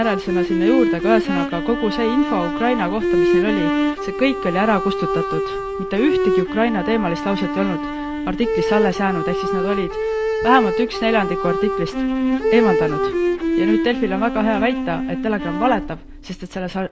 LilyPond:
\new Staff \with { instrumentName = "viola" } { \time 4/4 \tempo 4 = 121 g'8 f'8 e'4 f'8 cis'8 d'4~ | d'2 f'4 d'4 | g'1 | fis'4 d'2.~ |
d'4 a'4 g'2 | a'2 g'2 | c'4 a'4 g'8 f'8 e'4 | c'2. d'4 | }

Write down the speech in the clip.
järelsõna sinna juurde, aga ühesõnaga kogu see info Ukraina kohta, mis neil oli, see kõik oli ära kustutatud. mitte ühtegi Ukraina teemalist lauset ei olnud artiklisse alles jäänud, ehk siis nad olid vähemalt üks neljandiku artiklist eemaldanud. ja nüüd Delfil on väga hea väita, et Telegram valetab, sest et selles